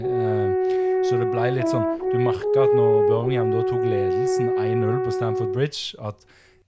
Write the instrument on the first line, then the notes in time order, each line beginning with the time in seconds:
horn
0.00 F#4
1.58 E4
1.99 F#4
2.40 G#4
3.22 F#4